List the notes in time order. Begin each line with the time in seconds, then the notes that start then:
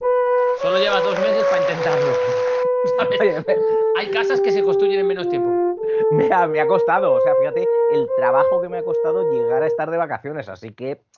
0.01 B4
0.58 C#5
0.88 B4
1.15 C#5
1.75 B4
3.45 A4
4.05 G4
5.18 F4
5.77 A4
6.35 A#4
6.94 C5
7.49 A#4
8.07 C5
8.69 A#4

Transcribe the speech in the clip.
Solo llevas dos meses para intentarlo. ¿Sabes? Oye, me, Hay casas que se construyen en menos tiempo. me ha, me ha costado, o sea, fíjate el trabajo que me ha costado llegar a estar de vacaciones, así que